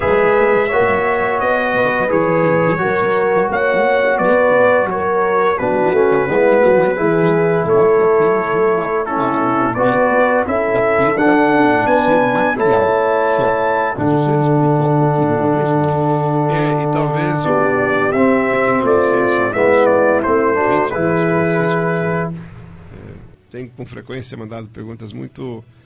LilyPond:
<<
  \new Staff \with { instrumentName = "trumpet" } { \time 4/4 \tempo 4 = 86 e''2 dis''4 cis''4~ | cis''4 fis''4 d''4 cis''4 | b'2. cis''4~ | cis''4 a'4 d''4 e''4 |
fis''4 gis''4 a''2 | fis''1~ | fis''4 d''4 e''4 d''4 | e''8 d''8 c''4 b'2 | }
  \new Staff \with { instrumentName = "horn" } { \time 4/4 b'4 cis''4. b'4. | ais'4 cis''4 b'4 ais'4 | fis'4 e'8 fis'8 gis'4 a'4~ | a'4 e'4 b'4 a'4~ |
a'4 b'4 cis''2 | a'1~ | a'4 g'2 f'4 | e'4. fis'8 gis'2 | }
  \new Staff \with { instrumentName = "trombone" } { \time 4/4 gis'4 fis'2 gis'4 | fis'1 | d'8 cis'8 b4 e'2~ | e'4 cis'4 fis'4 e'4 |
d'2 e'2 | d'1~ | d'2 c'2 | b4 c'8 d'8 e'2 | }
  \new Staff \with { instrumentName = "tuba" } { \time 4/4 gis4 ais4 b4 e4 | fis4 ais4 b4 fis4 | b8 a8 gis8 fis8 e4 a4~ | a2 b4 cis'4 |
d'4 b4 a2 | d1~ | d4 b4 c'4 a4 | gis4 a4 e2 | }
>>